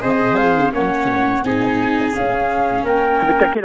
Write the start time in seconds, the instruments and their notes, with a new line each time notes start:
0.00 tuba C4, viola G#4, trumpet C5, flute D#5
0.36 flute F5
0.71 tuba A#3, viola C#4, trumpet C#5, flute F#5
1.43 tuba C4, viola D#4, trumpet G#4, flute G#5
2.12 viola C#4, tuba C#4, flute F5
2.83 tuba A#3, trumpet A#4, flute G5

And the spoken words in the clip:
هل, هل من أمثلة لمثل هذه التأثيرات الخطيرة؟ بالتأكيد